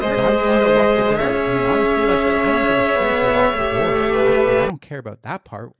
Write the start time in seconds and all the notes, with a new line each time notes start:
0.00 G#3 G#4 C5 D#5
1.16 C#4 C#5 E5
2.94 B3
3.53 A3 G4
4.12 B4